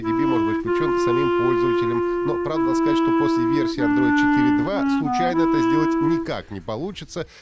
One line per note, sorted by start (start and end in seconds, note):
0.00 0.62 E4
0.64 2.51 F4
2.51 3.75 E4
3.75 4.68 D4
4.70 5.01 C#4
5.01 5.31 B3
5.31 6.25 E4